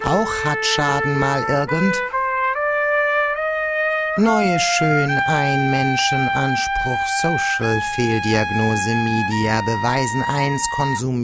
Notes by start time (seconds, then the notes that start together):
0.00 A4
1.67 B4
2.12 C5
2.55 D5
3.35 D#5
4.25 F5
5.08 G5
7.61 G#5
9.30 A#5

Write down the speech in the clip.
auch hat, schaden mal irgend. Neue schön ein Menschenanspruch, Social Fehldiagnose, Media beweisen eins, Konsum